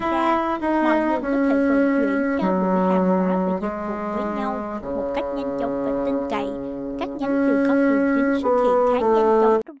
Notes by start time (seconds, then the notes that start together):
0.00 E4
0.60 D#4
1.21 C#4
2.41 F#3
3.60 G#3
4.81 C#3
7.20 C#4
8.42 B3
8.99 A3